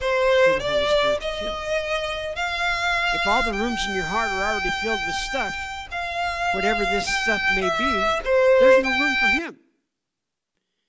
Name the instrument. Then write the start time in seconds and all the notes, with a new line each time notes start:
violin
0.01 C5
0.59 D5
1.21 D#5
2.35 F5
3.52 G5
5.91 F5
7.06 G5
7.61 E5
8.24 C5
8.83 G5